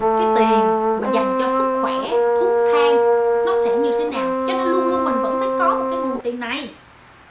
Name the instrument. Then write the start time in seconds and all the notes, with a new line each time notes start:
trombone
0.00 A3
1.03 C4
2.09 A#3
4.12 C4